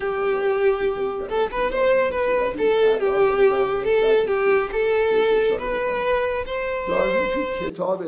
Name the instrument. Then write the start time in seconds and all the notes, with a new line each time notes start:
violin
0.00 G4
1.29 A4
1.51 B4
1.71 C5
2.11 B4
2.57 A4
3.00 G4
3.84 A4
4.27 G4
4.72 A4
5.59 B4
6.45 C5